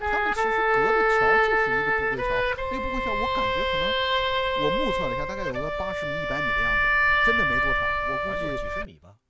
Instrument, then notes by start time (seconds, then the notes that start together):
oboe
0.00 G#4
0.36 A4
2.17 B4
2.57 C5
5.54 D5